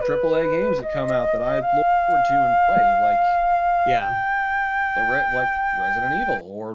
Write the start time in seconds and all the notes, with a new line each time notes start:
0.00 B4
0.81 D#5
1.61 F5
3.99 G5